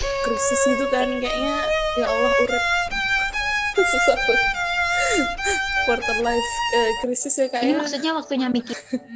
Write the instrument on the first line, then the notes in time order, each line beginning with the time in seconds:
violin
0.01 C#5
1.23 D#5
2.06 C#5
2.48 F5
2.90 G5
3.33 G#5
3.75 F5
4.15 G5
4.54 F5
5.37 G5
6.01 G#5
6.24 A#5